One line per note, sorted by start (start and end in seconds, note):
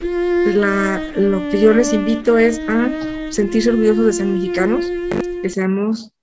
0.02 0.56 F4
0.56 1.12 D#4
1.12 2.23 D4
2.24 3.35 D#4
3.35 5.54 F4